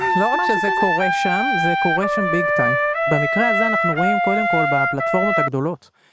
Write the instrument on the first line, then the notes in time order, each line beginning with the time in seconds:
trumpet
0.00 A5
0.99 G5
2.01 D5
2.94 E5
3.96 F5
4.99 E5